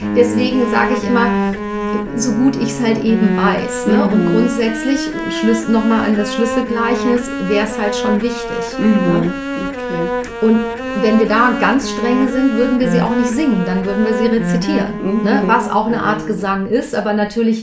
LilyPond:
\new Staff \with { instrumentName = "cello" } { \time 4/4 \tempo 4 = 117 gis,4 gis4 g4 gis4 | cis2 fis4 b4 | cis'4 dis'4 e'4 cis'4 | c'4 gis4 cis'4 b4 |
ais4 c'4 cis'4 b4 | ais4 c'4 cis'4 gis4 | cis'4 f8 b8 ais4 b4 | f8 g8 gis2 dis4 | }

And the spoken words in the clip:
deswegen sage ich immer, so gut ich es halt eben weiß. Ne? Mhm. Und grundsätzlich, nochmal an das Schlüsselgleichnis, wäre es halt schon wichtig. Mhm. Ne? Okay. Und wenn wir da ganz streng sind, würden wir sie auch nicht singen, dann würden wir sie rezitieren. Mhm. Ne? Was auch eine Art Gesang ist, aber natürlich